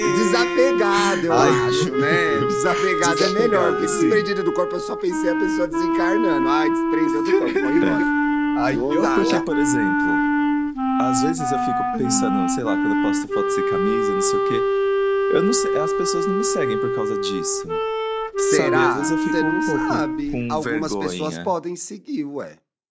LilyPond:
\new Staff \with { instrumentName = "clarinet" } { \time 4/4 \tempo 4 = 95 f'2 fis'4 gis'4~ | gis'1 | dis'4 e'2. | d'2 e'4 d'4~ |
d'4 c'4 b4 c'4 | d'4 g'2.~ | g'1 | a'4 g'8 f'8 dis'2 | }